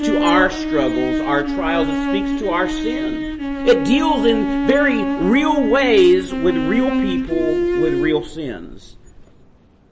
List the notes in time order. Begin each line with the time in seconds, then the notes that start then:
0.00 D4
0.51 D#4
1.44 C#4
2.42 D#4
3.38 C#4
6.28 C4
7.28 F4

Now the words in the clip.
to our struggles, our trials. It speaks to our sin. It deals in very real ways with real people with real sins.